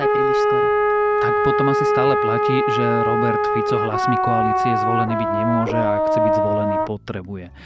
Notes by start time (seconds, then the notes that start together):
0.00 G#4
3.91 F#4
5.07 E4
5.68 D#4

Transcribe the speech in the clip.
aj príliš skoro tak potom asi stále platí, že Robert Fico hlasmi koalície zvolený byť nemôže a ak chce byť zvolený, potrebuje